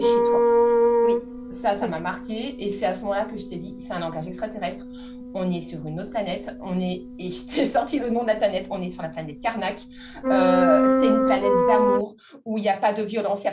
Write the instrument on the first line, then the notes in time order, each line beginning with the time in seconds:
bassoon
0.00 A#3
1.19 B3
10.22 C4
11.39 B3